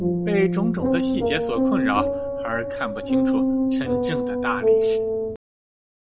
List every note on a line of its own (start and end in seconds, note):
0.00 0.76 F3
0.81 1.19 C4
1.20 1.55 A#3
1.55 1.93 C4
1.95 3.09 C#4
3.09 3.85 C4
3.85 4.61 B3
4.61 5.36 A3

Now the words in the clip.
被种种的细节所困扰，而看不清楚真正的大历史。